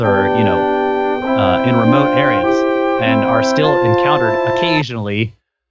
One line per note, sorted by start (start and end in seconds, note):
0.00 1.22 B3
0.00 1.20 D4
0.00 1.21 G4
0.00 3.62 G5
1.21 1.82 C4
1.21 1.85 E4
1.21 4.80 C5
1.83 2.40 D4
1.83 2.43 F4
2.40 3.00 E4
2.40 3.03 G4
3.04 3.63 C4
3.04 3.61 E4
3.61 4.20 F4
3.61 4.82 F4
3.61 4.82 A5
4.20 4.80 E4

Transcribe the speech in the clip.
or you know, uh, in remote areas and are still encountered occasionally